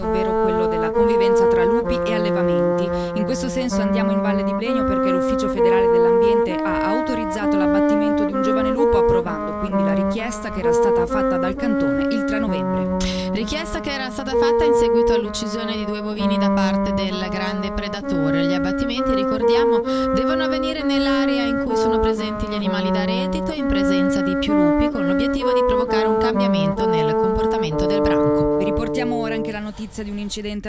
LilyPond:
\new Staff \with { instrumentName = "bassoon" } { \time 4/4 \tempo 4 = 65 a4 ais4 f2 | g4 c'4 ais4 dis'4 | d'4 c'8 ais8 gis8 g8 gis8 ais8 | c'8 cis'4 fis4 gis4 ais8~ |
ais8 gis4 g4 gis4 cis'8~ | cis'8 c'8 ais8 c'4 cis'4 a8 | gis8 fis4 cis'4 d'8 cis'8 b8 | a8 g8 a4 d2 | }